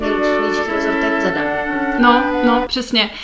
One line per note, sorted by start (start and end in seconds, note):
0.00 0.66 D4
0.00 0.65 F#4
0.00 2.01 A4
0.00 0.66 D5
0.65 1.35 C#4
0.65 1.32 E4
0.65 1.32 E5
1.32 1.67 D4
1.32 2.67 D4
1.32 1.98 F#5
1.67 2.01 C#4
1.98 2.67 B3
1.98 2.67 B4
1.98 2.31 G5
2.32 2.65 F#5